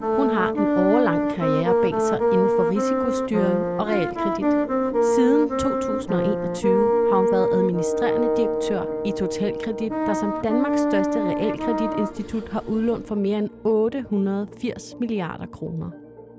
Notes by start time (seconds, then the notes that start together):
0.00 A3
0.54 D4
1.39 C4
1.64 A#3
1.90 A3
2.18 A#3
2.74 C4
3.32 F3
3.85 F4
4.15 E4
4.40 D4
4.67 C4
4.92 A#3
5.48 C4
6.07 F3
6.61 A#3
7.71 D#3
9.88 D#4
10.47 D4
11.57 D#4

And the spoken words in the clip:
Hun har en årlang karriere bag sig inden for risikostyring og realkredit. Siden 2021 har hun været administrerende direktør i Totalkredit, der som Danmarks største realkreditinstitut har udlånt for mere end 880 milliarder kroner.